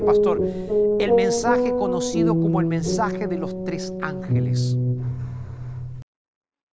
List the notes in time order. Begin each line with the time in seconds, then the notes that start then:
0.00 G#3
0.37 F#3
0.68 G#3
1.07 A#3
1.44 B3
2.13 E3
2.86 F#3
4.29 B2